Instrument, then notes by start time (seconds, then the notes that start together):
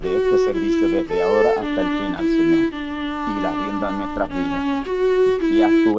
viola
0.03 F#4
0.53 E4
1.09 A4
1.61 D4
2.18 E4
2.71 D4
4.30 C#4
4.85 F#4
5.40 E4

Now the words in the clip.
de este servicio desde ahora hasta el final, Señor, y las riendas de nuestras vidas. Y haz tú